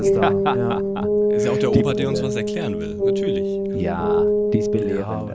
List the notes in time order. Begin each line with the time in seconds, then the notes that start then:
0.00 G3
0.99 G#3
2.98 G3
4.00 G#3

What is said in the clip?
Operhaftes da. Ja. Er ist ja auch der Die Opa, der uns was erklären will. Natürlich. Ja, dies Ja, belehrende.